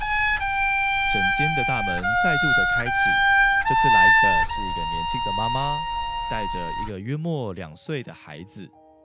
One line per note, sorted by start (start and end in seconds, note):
0.00 0.39 G#5
0.39 2.02 G5
2.02 2.83 F5
2.85 3.64 G5
3.64 4.46 A5
4.48 6.90 A#5